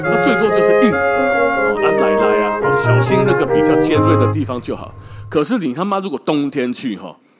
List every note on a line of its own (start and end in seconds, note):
0.00 0.24 F3
0.00 1.31 G#4
0.00 0.43 C#5
0.00 0.45 F5
0.24 0.46 F#3
0.46 0.90 G#3
0.46 0.88 C5
0.46 0.91 D#5
0.88 1.13 C#4
0.88 1.53 C#5
0.88 1.76 F5
1.16 1.34 C4
1.31 1.55 A#3
1.31 1.74 C#4
1.54 1.77 G#3
1.54 1.75 C5
1.74 2.18 G3
1.74 2.60 D#4
1.74 1.97 D#5
1.80 2.40 A#4
1.97 2.18 C#5
2.18 2.61 G#3
2.18 2.61 C5
2.40 2.84 G#4
2.62 2.83 C#3
2.62 2.84 F4
2.62 3.05 A#4
2.83 3.04 A#2
2.83 2.95 D#4
2.83 3.06 G4
2.95 3.06 C#4
3.05 3.27 C3
3.05 3.27 D#4
3.05 3.25 G#4
3.05 3.49 G#4
3.25 3.49 C#3
3.25 3.37 C#4
3.25 3.46 F4
3.40 3.46 C4
3.46 3.89 A#3
3.46 4.35 D#4
3.46 3.92 G4
3.52 3.94 D#3
3.92 4.37 G#2
3.92 4.35 C4
3.92 4.37 G#4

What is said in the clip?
它最多就是硬哦啊奶奶啊，好小心那个比较尖锐的地方就好。可是你他妈如果冬天去哈，